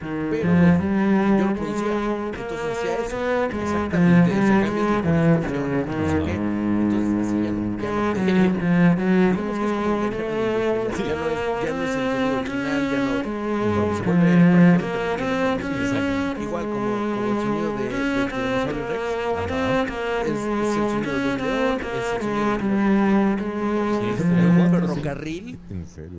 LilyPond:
\new Staff \with { instrumentName = "cello" } { \time 4/4 \tempo 4 = 77 dis8 f8 g4 gis4 ais4 | b8 gis8 f8 g8 gis8 e8 cis8 dis8 | gis,2 gis8 fis8 f8 fis8 | gis4 a4 ais4 c'4 |
cis'4 gis4 f4 ais8 c'8 | cis'4 gis2 cis'8 c'8 | ais4 c'8 ais8 gis4 cis'8 c'8 | ais8 gis8 g4 gis4 f4 | }